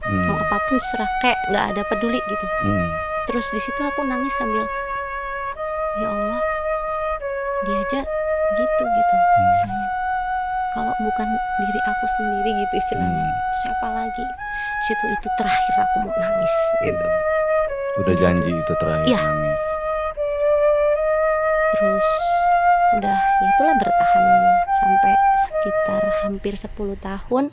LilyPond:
\new Staff \with { instrumentName = "flute" } { \time 4/4 \tempo 4 = 73 dis''4 fis''4 dis''2 | cis''2~ cis''8. dis''4~ dis''16~ | dis''8. cis''4 dis''4 f''4 fis''16~ | fis''1~ |
fis''4. gis''4 fis''4 e''8~ | e''8 dis''4 cis''4 dis''4.~ | dis''8 d''4 dis''4. f''4 | g''4 f''4 g''4 dis''4 | }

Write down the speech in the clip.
Hmm. Mau apa pun terserah kayak nggak ada peduli gitu. Hmm. Terus di situ aku nangis sambil ya Allah dia aja begitu gitu Hmm. istilahnya. Kalau bukan diri aku sendiri gitu istilahnya. Hmm. Siapa lagi? Di situ itu terakhir aku mau nangis gitu. udah janji itu terakhir Iya. nangis Terus udah ya itulah bertahan sampai sekitar hampir 10 tahun.